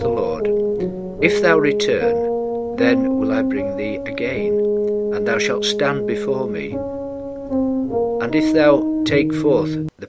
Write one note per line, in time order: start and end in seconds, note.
0.00 0.38 A#3
0.38 0.78 G#3
0.79 1.18 F#3
1.19 1.98 G#3
2.00 2.77 A#3
2.77 3.55 C4
3.55 4.34 C#4
4.34 6.71 G#3
6.71 7.49 C#4
7.49 7.88 C4
7.91 8.29 A#3
8.29 9.08 D#4
9.08 9.87 D#3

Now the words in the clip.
the Lord, If thou return, then will I bring thee again, and thou shalt stand before me. And if thou take forth the